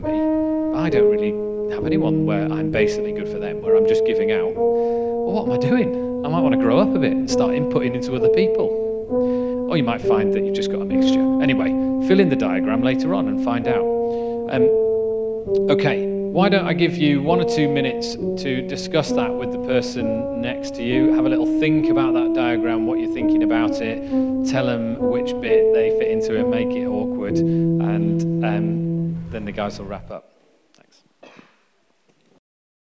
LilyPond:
\new Staff \with { instrumentName = "tuba" } { \time 4/4 \tempo 4 = 66 dis'4 gis4 dis4 gis4 | a4 ais4 b4 c'4 | b4 a4 b4 g4 | c'2. ais4 |
a4 g4 f4 ais4 | fis4 b4 cis'4 dis'4 | e'4. dis'8 cis'8 c'8 cis'8 b8 | a4 b4 e2 | }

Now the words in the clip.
me, but I don't really have anyone where I'm basically good for them, where I'm just giving out. Well, what am I doing? I might want to grow up a bit and start inputting into other people. Or you might find that you've just got a mixture. Anyway, fill in the diagram later on and find out. Um, okay, why don't I give you one or two minutes to discuss that with the person next to you? Have a little think about that diagram, what you're thinking about it. Tell them which bit they fit into it, make it awkward, and um, then the guys will wrap up.